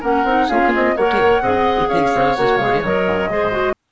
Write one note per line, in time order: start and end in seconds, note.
0.00 0.24 A#3
0.00 0.25 C#4
0.00 0.47 A#4
0.00 0.49 F#5
0.24 0.47 C4
0.24 0.49 D#4
0.47 0.72 C#4
0.47 0.96 F4
0.47 0.94 G#4
0.47 0.72 F5
0.73 0.96 C4
0.73 0.97 D#5
0.96 1.40 A#3
0.96 1.43 A#4
0.96 1.42 C#5
0.96 1.88 F#5
1.40 1.87 C4
1.40 2.36 G#4
1.40 1.88 D#5
1.88 2.13 C#4
1.88 3.29 C#5
1.88 2.35 F5
2.14 2.37 C4
2.35 2.59 A#3
2.35 2.59 F#4
2.35 2.57 F#5
2.57 2.83 G#3
2.57 2.83 G#4
2.57 2.80 F5
2.82 3.29 F#3
2.82 3.30 A#4
2.82 3.73 D#5
3.29 3.73 G#3
3.29 3.51 G#4
3.29 3.73 C5
3.51 3.73 F#4